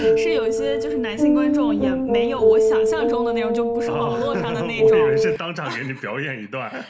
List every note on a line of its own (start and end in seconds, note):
0.00 1.18 A3
1.18 1.77 D4
1.80 2.08 C4
2.08 2.38 A#3
2.40 2.97 A3
2.97 4.76 A#3
4.77 5.36 A3